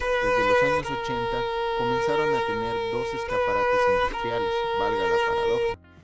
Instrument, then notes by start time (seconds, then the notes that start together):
violin
0.00 B4
0.83 A#4
3.28 B4
4.12 A#4